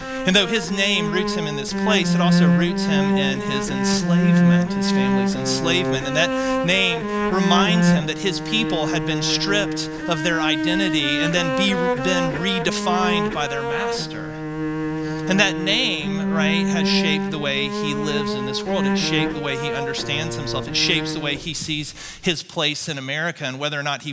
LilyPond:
\new Staff \with { instrumentName = "cello" } { \time 4/4 \tempo 4 = 90 c'8 ais8 gis4. g8 f4 | g4 gis8 g8 f4 g4 | c4 c'4 ais8 gis8 g8 f8 | dis2. dis'4~ |
dis'8 d'8 c'8 b8 c'8 ais8 gis4 | ais4 dis2. | g2 gis2 | g8 dis8 ais4 ais,4 dis4 | }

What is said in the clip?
And though his name roots him in this place, it also roots him in his enslavement, his family's enslavement. And that name reminds him that his people had been stripped of their identity and then be, been redefined by their master. And that name, right, has shaped the way he lives in this world. It shaped the way he understands himself. It shapes the way he sees his place in America and whether or not he